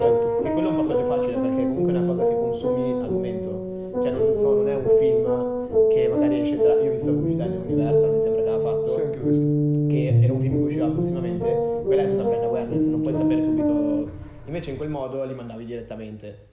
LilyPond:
\new Staff \with { instrumentName = "tuba" } { \time 4/4 \tempo 4 = 137 ais4 dis'4 b4 c'4 | f4 ais4 b4 fis4~ | fis4 b8 a8 gis4 a4 | b4 a4 d'4 a4 |
d8 e8 fis8 d8 a2~ | a4 d2 ais,8 c8 | d8 dis8 f4 ais4 g4 | ais4 dis4 dis'4 d'4 | }